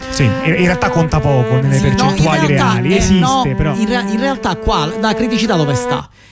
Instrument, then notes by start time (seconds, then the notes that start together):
cello
0.00 C4
0.54 B3
1.09 A3
1.64 G3
2.19 F#3
3.25 G3
4.34 A3
5.45 B3